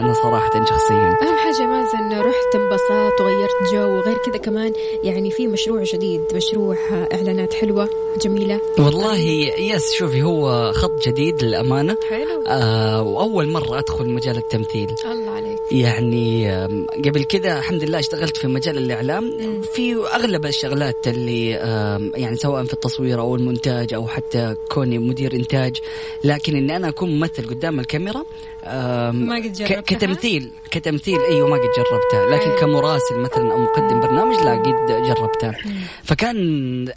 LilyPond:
\new Staff \with { instrumentName = "horn" } { \time 4/4 \tempo 4 = 54 a'2 b'2 | a'1~ | a'1~ | a'1~ |
a'1~ | a'1~ | a'1 | b'2 a'2 | }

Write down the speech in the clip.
أنا صراحة شخصيا. أهم حاجة مازن رحت انبسطت وغيرت جو وغير كذا كمان يعني في مشروع جديد مشروع إعلانات حلوة جميلة. والله يس شوفي هو خط جديد للأمانة. حلو. آه وأول مرة أدخل مجال التمثيل. الله عليك. يعني قبل كذا الحمد لله اشتغلت في مجال الإعلام. في أغلب الشغلات اللي يعني سواء في التصوير أو المونتاج أو حتى كوني مدير إنتاج لكن إني أنا أكون ممثل قدام الكاميرا ما قد جربتها؟ كتمثيل كتمثيل أيوه ما قد جربتها. لكن عين. كمراسل مثلا أو مقدم مم. برنامج لا قد جربتها. مم. فكان